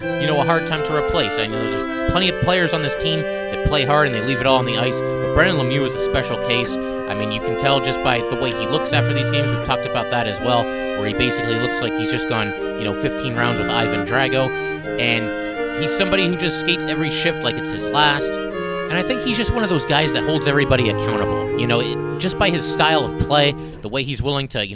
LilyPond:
<<
  \new Staff \with { instrumentName = "violin" } { \time 4/4 \tempo 4 = 81 g''4 f''4 e''4 d''4~ | d''2 c''2 | d''4 dis''4 f''4 d''4~ | d''2 dis''4 f''4 |
g''4 dis''4 f''4 g''4 | f''2 g''2 | dis''4 cis''8 dis''8 ais'2 | gis'2 g'2 | }
  \new Staff \with { instrumentName = "clarinet" } { \time 4/4 c''8 b'8 a'4 g'8 c''4.~ | c''4 b'4 g'2~ | g'2 f'2 | ais'4 d''4 c''4 ais'4~ |
ais'2 gis'4 g'4 | c''4 ais'2. | c''8 ais'8 gis'2 g'4 | dis'4 f'4 dis'2 | }
  \new Staff \with { instrumentName = "cello" } { \time 4/4 e'8 d'8 c'8 d'8 e'4 a'4 | g'4. f'8 e'2 | b4 c'2 ais8 c'8 | d'4 g'2 f'4 |
dis'2 d'4 dis'4~ | dis'4 d'4 dis'2~ | dis'4 f'2 dis'8 cis'8 | c'4 ais2. | }
  \new Staff \with { instrumentName = "tuba" } { \time 4/4 e4 a4 c'4 fis4 | g2 c2 | g4 c'4 a4 ais4 | ais,4 b4 c'4 d'4 |
dis'4 g4 f4 dis4 | gis4 ais4 dis2 | gis8 g8 f8 dis8 cis4 dis4 | gis,4 d4 dis2 | }
>>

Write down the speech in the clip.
you know, a hard time to replace. I know there's just plenty of players on this team that play hard and they leave it all on the ice, but Brendan Lemieux is a special case. I mean, you can tell just by the way he looks after these games. We've talked about that as well, where he basically looks like he's just gone, you know, 15 rounds with Ivan Drago. And he's somebody who just skates every shift like it's his last And I think he's just one of those guys that holds everybody accountable. You know, it, just by his style of play, the way he's willing to, you